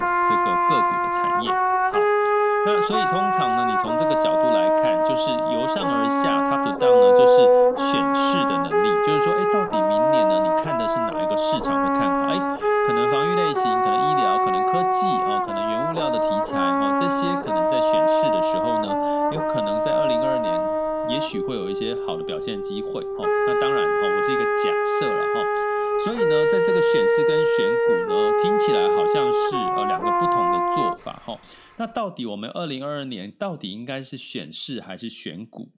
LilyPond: \new Staff \with { instrumentName = "trombone" } { \time 4/4 \tempo 4 = 62 f'4. fis'8 gis'4 fis'4 | dis'2 cis'4 b4 | cis'4 gis'4 dis'4 e'8 dis'8 | cis'4 gis'4 fis'2 |
e'8 dis'8 cis'4 dis'4. d'8 | dis'2 g'2 | gis'2. ais'4~ | ais'4 gis'4. fis'8 f'4 | }